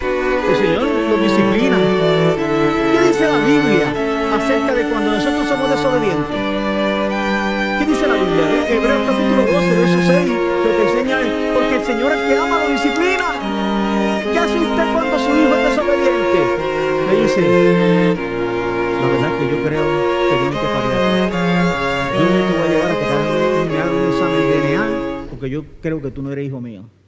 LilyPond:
<<
  \new Staff \with { instrumentName = "violin" } { \time 4/4 \tempo 4 = 76 b'4 cis''4 d''4 e''4 | fis''4 e''4 fis''2 | d''4 g''4 dis''2 | gis''4 cis''4 dis''4 f''4~ |
f''4 dis''2 f''4 | cis''4 c''2 ais'4~ | ais'4 cis''4 dis''4 f''4 | dis''2 cis''2 | }
  \new Staff \with { instrumentName = "violin" } { \time 4/4 fis'8 gis'8 a'2.~ | a'1 | b'2 g'4 c''4~ | c''4 ais'4 gis'2~ |
gis'4 ais'4 gis'8 ais'8 c''4 | ais'2 a'4 f'4~ | f'4 ais'4 c''4 cis''4~ | cis''4 c''4 gis'2 | }
  \new Staff \with { instrumentName = "viola" } { \time 4/4 d'4 e'4 fis'4 e'4 | d'4 cis'4 d'2~ | d'2 dis'8 d'8 c'4 | f'2 dis'4 cis'4~ |
cis'2 c'2 | f'4 fis'4 f'8 dis'8 cis'4~ | cis'4 f'4 gis'2 | ais'4 gis'8 fis'8 e'2 | }
  \new Staff \with { instrumentName = "cello" } { \time 4/4 b4 a8 g8 fis8 e8 d8 cis8 | d4 a4 d'4 d4 | g2 c'8 ais8 gis8 g8 | f4 ais4 c'4 cis'4~ |
cis'4 g4 gis4 a4 | ais4 dis4 f4 ais,4~ | ais,4 ais4 gis8 fis8 f8 cis8 | fis8 dis8 gis4 cis2 | }
>>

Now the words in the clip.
El Señor los disciplina. ¿Qué dice la Biblia acerca de cuando nosotros somos desobedientes? ¿Qué dice la Biblia? Hebreos capítulo 12, verso 6, lo que enseña es, porque el Señor el que ama lo disciplina. ¿Qué hace usted cuando su hijo es desobediente? Le dice, la verdad es que yo creo que yo no te parí a ti. Yo te voy a llevar a que te hagan un, me hagan un examen de DNA, porque yo creo que tú no eres hijo mío.